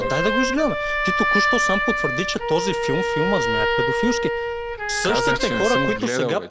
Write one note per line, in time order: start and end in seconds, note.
0.00 0.56 C5
0.56 2.36 D5
2.39 4.78 A#4
4.78 5.08 G#4
5.08 5.38 A#4
5.39 5.99 C5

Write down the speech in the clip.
сега Дай да го изгледаме. Ти току-що сам потвърди, че този филм, филмът Змия е педофилски. Същите не хора, които гледал, сега човек.